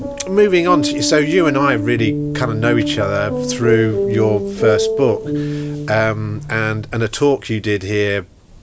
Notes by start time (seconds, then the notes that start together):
0.00 C#4
0.64 D4
1.97 D3
2.61 D4
2.96 C#4
3.28 B3
3.63 A3
3.91 G3
4.58 A3
5.24 D3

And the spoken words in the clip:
moving on to so you and I really kind of know each other through your first book um, and and a talk you did here